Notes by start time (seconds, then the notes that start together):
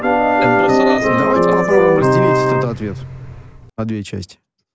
0.00 B3 D4 G4 F5
0.17 D#5
0.35 G4
0.67 C4 D#5
0.99 G#3 C4 G#4
1.35 F3 D5
1.67 G3 B3 G4
1.99 C3 D#4 C5